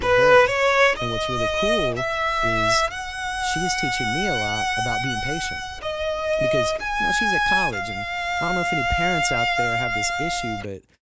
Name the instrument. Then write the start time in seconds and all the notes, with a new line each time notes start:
violin
0.02 B4
0.47 C#5
0.96 D#5
1.96 E5
2.90 F#5
5.82 D#5
6.80 G#5
7.72 F5